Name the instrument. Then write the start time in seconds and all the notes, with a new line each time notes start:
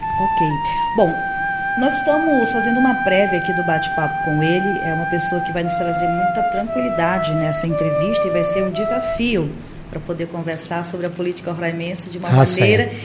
flute
0.00 A5
0.49 A#5
0.98 G5
5.62 F5
6.65 E5
7.68 D5
8.71 E5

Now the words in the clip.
Ok. Bom, nós estamos fazendo uma prévia aqui do bate-papo com ele. É uma pessoa que vai nos trazer muita tranquilidade nessa entrevista e vai ser um desafio para poder conversar sobre a política roraimense de uma Ah, maneira